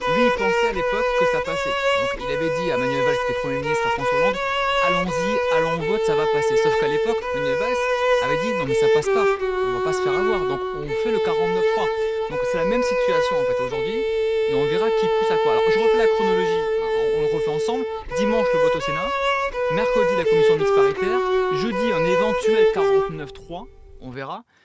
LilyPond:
\new Staff \with { instrumentName = "violin" } { \time 4/4 \tempo 4 = 83 b'8 ais'8 b'4 cis''4 b'4~ | b'4 ais'8 b'8 cis''4 b'4 | a'2 b'2 | a'8 g'8 fis'2 a'4~ |
a'4 b'2 a'4~ | a'1~ | a'4 b'4 cis''4 b'4 | a'8 g'8 fis'4 b'4 a'8 g'8 | }